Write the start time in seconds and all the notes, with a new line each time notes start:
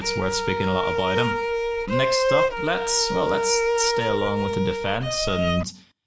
0.00 A#4
1.88 C5
2.50 A#4
5.02 D#5